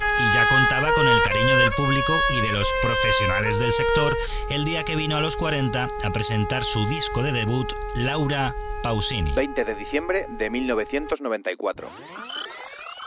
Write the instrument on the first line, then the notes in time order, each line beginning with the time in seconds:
oboe
0.00 G#4
0.85 A#4
1.29 C5
1.70 C#5
2.59 C5
3.43 A#4
4.27 G#4